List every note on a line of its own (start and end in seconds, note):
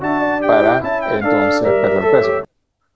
0.00 0.58 D4
0.00 0.41 F#4
0.00 0.20 E5
0.00 0.41 A5
0.20 0.81 D5
0.41 0.80 G4
0.41 0.82 G5
0.58 0.78 E4
0.80 1.22 C#4
0.80 1.20 E4
0.80 1.22 E5
0.80 1.01 A5
1.01 1.20 G5
1.20 1.62 D4
1.20 1.63 A4
1.20 2.03 D5
1.20 1.61 F5
1.63 2.02 G3
1.63 2.01 A#4
1.63 2.45 E5
2.01 2.43 A3
2.01 2.21 A4
2.01 2.44 C#5
2.22 2.42 G4